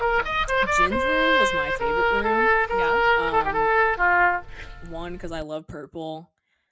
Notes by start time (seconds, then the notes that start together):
0.00 A#4
0.24 D#5
0.48 C5
0.66 D5
0.90 C5
1.79 A#4
2.23 A4
2.69 A#4
3.31 A4
3.45 G4
3.53 A4
3.97 F4